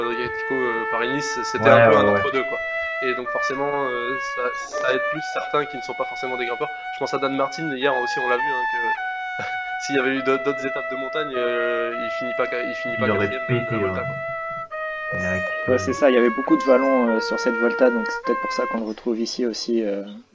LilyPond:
\new Staff \with { instrumentName = "trumpet" } { \time 4/4 \tempo 4 = 102 a'2. d''4 | e''4. d''8 cis''2 | d''8. fis''2.~ fis''16~ | fis''4~ fis''16 gis''4 a''4 fis''8.~ |
fis''4~ fis''16 e''2 dis''8.~ | dis''16 e''2.~ e''8.~ | e''4 dis''2 cis''4 | c''4 ais'2 c''4 | }